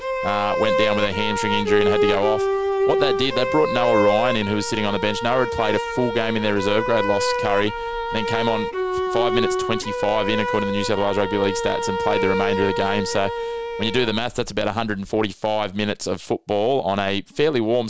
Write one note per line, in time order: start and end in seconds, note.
0.00 1.09 C5
1.11 1.65 A#4
1.65 2.20 G#4
2.20 3.29 G4
3.29 4.38 C5
4.40 6.56 A#4
6.56 7.65 B4
7.66 8.72 A#4
8.72 9.81 F#4
9.83 10.92 B4
10.92 14.19 A#4